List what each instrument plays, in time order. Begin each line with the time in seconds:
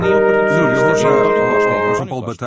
0.00 tuba G3, trombone D#4, trumpet A#4, horn A#4
0.97 tuba G#3, trumpet C5
1.51 horn G#4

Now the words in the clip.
Nem é o Partido Socialista, Não, eu já, é António Costa. Ao, é António João Paulo Costa.